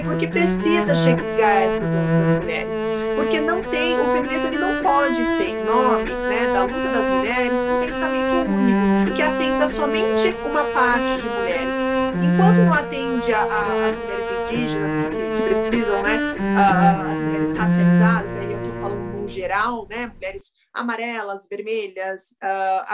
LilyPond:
\new Staff \with { instrumentName = "cello" } { \time 4/4 \tempo 4 = 99 e8 fis8 gis8 e8 a4 e4 | a2 b4 c'8 d'8 | e'4 a4 b4 c'4 | b4 c'4 g4 c'4 |
a4 ais4 c'8 ais8 c'4 | f4 ais4. a8 ais4 | dis4 a4 ais8 d'8 g8 f8 | dis4 f4 ais,2 | }